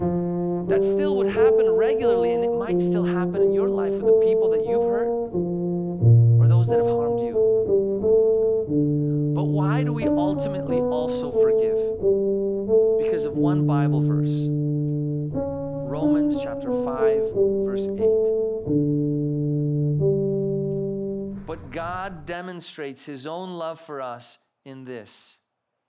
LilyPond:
\new Staff \with { instrumentName = "tuba" } { \time 4/4 \tempo 4 = 90 f4 g4 a4 ais4 | f4 g4 a4 ais4 | f4 ais,4 ais4 a8 g8 | a4 d2 d'8 cis'8 |
b4 a4 g4 a4 | d2. cis'4 | d'8 cis'8 b8 a8 g4 a4 | d2 g2 | }